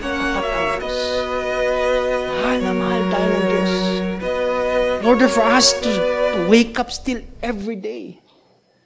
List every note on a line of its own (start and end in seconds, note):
0.00 0.80 A#3
0.00 0.41 C#4
0.00 0.80 C#5
0.00 0.41 F#5
0.41 6.61 F#4
0.41 0.79 E5
0.79 2.60 B3
0.79 2.60 B4
0.79 2.59 D#5
2.59 4.20 F#3
2.59 4.19 A#4
2.59 4.19 C#5
4.19 5.00 B3
4.19 4.99 B4
4.19 5.02 D#5
5.00 5.79 A#3
5.00 5.82 C#5
5.00 5.81 C#5
5.79 6.59 B3
5.79 6.62 B4
5.79 6.61 D5